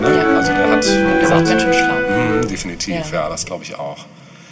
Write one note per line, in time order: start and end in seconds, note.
0.00 0.23 D4
0.00 0.20 F#4
0.00 0.43 A4
0.00 0.82 F#5
0.21 0.44 C#4
0.21 0.42 E4
0.43 0.63 B3
0.43 0.83 D4
0.43 1.45 B4
0.63 0.82 A3
0.82 1.03 G3
0.82 2.06 E4
0.82 1.43 G5
1.03 1.24 F#3
1.27 1.44 E3
1.43 1.64 A3
1.43 1.64 C5
1.43 2.45 F#5
1.64 2.45 B3
1.64 2.25 B4
2.08 2.49 D#4
2.27 2.47 A4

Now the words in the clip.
Ne? Ja. Also der hat, wie Ich glaube, der war gesagt, auch ganz schön schlau. Mhm, definitiv, Ja. ja, das glaube ich auch.